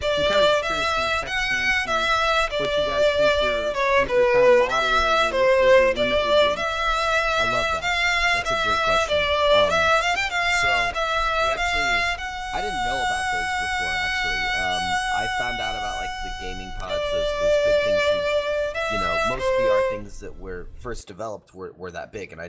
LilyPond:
\new Staff \with { instrumentName = "violin" } { \time 4/4 \tempo 4 = 96 d''4 e''4 fis''4 e''4 | d''2 cis''8 b'4 e''8~ | e''8 c''4 d''4 e''4.~ | e''8 f''4 e''4 d''4 e''8 |
f''16 g''16 f''4 e''4 f''4 fis''8~ | fis''1~ | fis''2. d''4~ | d''2 e''4 c''4 | }